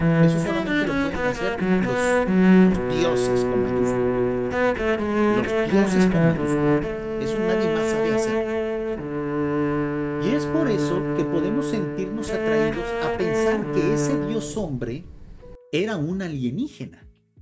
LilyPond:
\new Staff \with { instrumentName = "cello" } { \time 4/4 \tempo 4 = 132 e4 e'8 d'8 cis'8 b8 ais8 fis8 | b4 fis4 b,2~ | b,2 b8 a8 gis4 | a8 g8 fis8 e8 d4 a4~ |
a2.~ a8. d16~ | d1~ | d2. a4 | ais4 a4 d2 | }